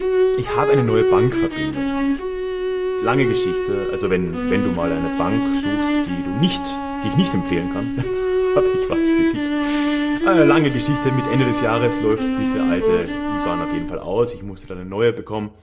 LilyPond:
\new Staff \with { instrumentName = "viola" } { \time 4/4 \tempo 4 = 138 fis'4 gis'4 fis'4 e'8 dis'8 | cis'4 fis'2.~ | fis'2 b4 cis'4~ | cis'4 d'4 cis'2~ |
cis'2~ cis'8 fis'4.~ | fis'8 e'4 d'2 e'8~ | e'8 d'2.~ d'8 | c'4. a8 d'2 | }